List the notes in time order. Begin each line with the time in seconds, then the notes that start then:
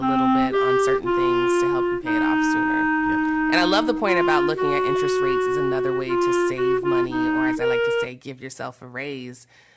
0.00 C4
0.50 G4
1.03 F4
2.02 D#4
4.04 F4
4.54 F#4
6.06 F4
6.54 F#4
6.81 F4
7.07 D#4
7.57 A#4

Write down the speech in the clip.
little bit on certain things to help you pay it off sooner. Yep. And I love the point about looking at interest rates as another way to save money, or as I like to say, give yourself a raise.